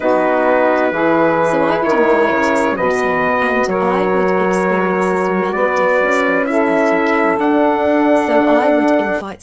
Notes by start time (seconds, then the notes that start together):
0.00 B3 D#4 F#4 B4
0.91 E3 E4 G#4
1.83 D#3 A#4 C#5
2.30 C#3
2.75 B2 F#4 B4 D#5
3.67 F#3 A#4 C#5
5.52 B3 B4 D5
6.02 C#4
6.44 E4 A4 E5
7.37 D4 F#5